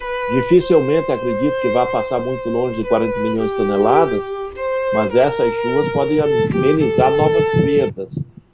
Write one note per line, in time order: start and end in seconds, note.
0.00 0.56 B4
0.59 2.83 C5
2.83 3.38 B4
3.38 4.51 G4
4.56 5.09 C5
5.09 6.22 A#4
6.22 6.50 A4
6.52 6.79 G4
6.79 7.90 A4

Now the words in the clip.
Dificilmente acredito que vá passar muito longe de 40 milhões de toneladas, mas essas chuvas podem amenizar novas perdas.